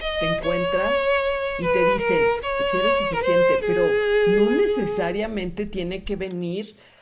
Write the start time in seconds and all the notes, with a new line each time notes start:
0.00 D#5
0.42 C#5
1.61 B4
1.98 A#4
2.42 C#5
3.12 A#4
3.22 C5
3.61 G#4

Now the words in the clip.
te encuentra y te dice si eres suficiente, pero no necesariamente tiene que venir